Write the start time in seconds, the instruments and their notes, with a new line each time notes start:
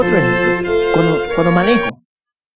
0.00 tuba F3, viola F4, oboe A4, violin C5
0.63 tuba A3, oboe C5, violin F5
1.26 tuba A#3, viola A#4, oboe C#5
1.62 violin G5